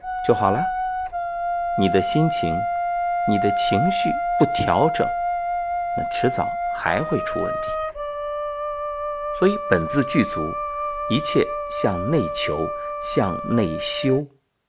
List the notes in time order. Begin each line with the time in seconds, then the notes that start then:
0.00 F#5
1.11 F5
6.82 D#5
7.93 D5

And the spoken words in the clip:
就好了？你的心情、你的情绪不调整，那迟早还会出问题。所以本自具足，一切向内求，向内修，